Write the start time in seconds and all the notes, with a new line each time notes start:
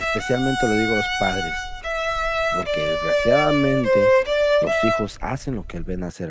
0.00 E5
0.19 F#5
1.83 E5
2.65 D5
3.83 C5
4.25 D5
4.66 E5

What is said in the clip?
especialmente lo digo a los padres, porque desgraciadamente los hijos hacen lo que ven hacer